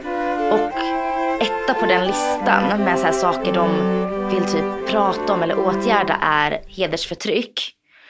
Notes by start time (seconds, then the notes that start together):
0.00 D4 F4 B4 F5
0.38 A4
0.69 E4 C5 G5
1.36 F4 A4 A5
1.71 F4 A4
2.04 B3 D4 D5 G5
2.40 G3 B4 F5
2.71 C4 G4 E5
3.39 F#3 A4 D5
4.09 G3 B3 G4
4.80 A3 C4 C5
5.13 D4 F#4
5.47 G3 E4 G4